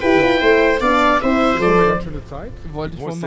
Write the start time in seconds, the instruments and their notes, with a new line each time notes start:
0.00 tuba E4, horn G4, viola B4, oboe G5
0.22 horn F4
0.38 tuba A3, horn E4, viola C5
0.80 tuba B3, horn D4, viola D5, oboe F5
1.20 tuba C4, horn E4, viola C5, oboe E5
1.58 tuba F3, horn A4, oboe D5